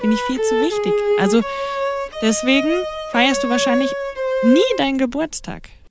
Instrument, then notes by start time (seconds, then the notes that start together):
violin
0.00 B4
0.36 A4
0.70 G#4
1.40 C#5
2.12 D#5
3.13 C#5
4.15 C5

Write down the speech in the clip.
bin ich viel zu wichtig. Also deswegen feierst du wahrscheinlich nie deinen Geburtstag.